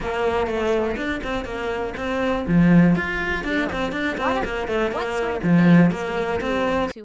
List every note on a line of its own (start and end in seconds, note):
0.00 0.46 A#3
0.46 0.96 A3
0.96 1.20 D4
1.23 1.44 C4
1.44 1.93 A#3
1.96 2.45 C4
2.47 2.95 F3
2.95 3.44 F4
3.44 3.68 D4
3.72 3.92 C4
3.92 4.16 D4
4.17 4.42 C4
4.44 4.67 A#3
4.67 4.91 A3
4.91 5.40 A#3
5.43 5.91 F3
5.91 6.40 A#3
6.40 6.90 C4